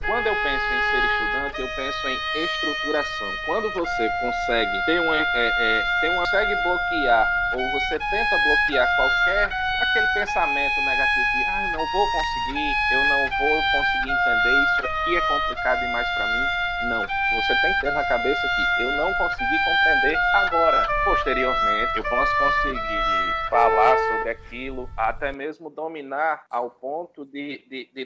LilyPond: \new Staff \with { instrumentName = "oboe" } { \time 4/4 \tempo 4 = 79 gis'2 dis''2~ | dis''4 f''2.~ | f''2 fis''8 gis''4 f''8~ | f''8 fis''4 gis''2 ais''8~ |
ais''8 gis''4 g''4 f''4 dis''8~ | dis''8 f''2 g''4 f''8~ | f''4. g''4 f''8 e''8 d''8 | e''4 d''4 e''4 a'4 | }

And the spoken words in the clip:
Quando eu penso em ser estudante, eu penso em estruturação. Quando você consegue ter uma, é, é, ter uma consegue bloquear ou você tenta bloquear qualquer aquele pensamento negativo de ah, eu não vou conseguir, eu não vou conseguir entender, isso aqui é complicado demais para mim. Não. Você tem que ter na cabeça que eu não consegui compreender agora. Posteriormente, eu posso conseguir falar sobre aquilo, até mesmo dominar ao ponto de, de, de